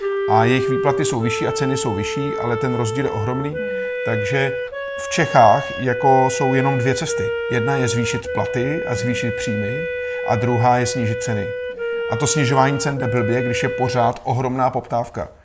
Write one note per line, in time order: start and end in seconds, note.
0.00 1.18 G4
1.18 3.52 A4
3.52 4.70 B4
4.71 5.86 C#5
5.86 7.03 B4
7.05 8.22 A#4
8.24 11.76 B4
11.76 12.94 A#4
12.95 14.13 B4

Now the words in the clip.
A jejich výplaty jsou vyšší a ceny jsou vyšší, ale ten rozdíl je ohromný. Hmm. Takže v Čechách jako jsou jenom dvě cesty. Jedna je zvýšit platy a zvýšit příjmy a druhá je snížit ceny. A to snižování cen jde blbě, když je pořád ohromná poptávka.